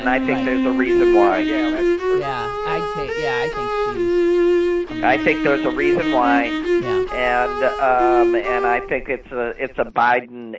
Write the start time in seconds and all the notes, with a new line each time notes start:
0.00 C4
0.86 F4
1.30 D#4
1.77 F4
1.99 F#4
2.22 G#4
3.08 A#4
3.52 G#4
3.95 F4
4.89 D#4
5.79 F4
5.99 D#4
6.20 C#4
6.44 D#4
6.64 F4
6.83 F#4
7.08 G#4
7.98 F4
8.44 G4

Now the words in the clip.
and I think right. there's a reason why. Yeah, that's true. Yeah, I'd take. Yeah, I think she's. Amazing. I think there's a reason why, Yeah. and um, and I think it's a it's a Biden